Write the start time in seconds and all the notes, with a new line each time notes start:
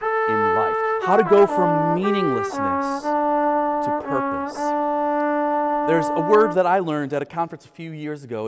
0.01 A4
1.01 F#4
1.26 E4
1.49 D4
2.03 G4
2.52 C#4
3.02 D4
4.03 C#4
4.55 D4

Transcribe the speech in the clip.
in life. How to go from meaninglessness to purpose. There's a word that I learned at a conference a few years ago.